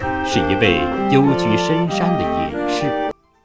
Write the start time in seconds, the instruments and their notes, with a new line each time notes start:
0.00 double bass C4, clarinet D#4 C5, flute G4
0.31 double bass A#3, clarinet D4
0.60 double bass A3, clarinet C4, flute F4
0.95 double bass G3, flute G4
1.23 double bass F3, clarinet F4 D5, flute A4
1.86 double bass G3, clarinet A#3 D#5, flute G4
2.18 double bass A3, clarinet C4
2.48 double bass A#3, clarinet D4 D5, flute F4
2.79 clarinet D#4, flute G4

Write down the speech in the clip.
是一位幽居深山的隐士，